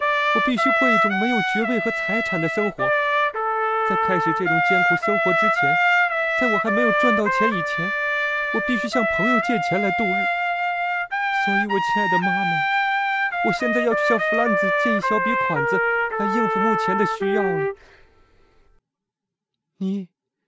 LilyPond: \new Staff \with { instrumentName = "trumpet" } { \time 4/4 \tempo 4 = 108 d''4 e''4 fis''4 e''4~ | e''4 d''4 a'2 | f''4 e''4 f''4 e''4 | d''4 c''8 d''2~ d''8 |
e''4 f''2. | g''4 ais''4 g''2 | f''8 dis''8 d''8 dis''8 d''4 c''4 | ais'4 a'2 g'4 | }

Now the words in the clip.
我必须过一种没有爵位和财产的生活。在开始这种艰苦生活之前，在我还没有赚到钱以前，我必须向朋友借钱来度日。所以，我亲爱的妈妈呀！”我现在要去向弗兰兹借一小笔款子来应付目前的需要了。你，